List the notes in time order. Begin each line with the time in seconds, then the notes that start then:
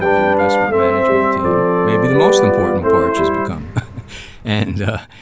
0.00 G3 D4 B4 G5
0.37 F5
0.68 A3 C4 C5 E5
1.07 G3
1.42 F3 A4 D5
2.09 G3 B3 G4
2.46 F4
2.79 A3 C4 E4 C5
3.14 G3 E4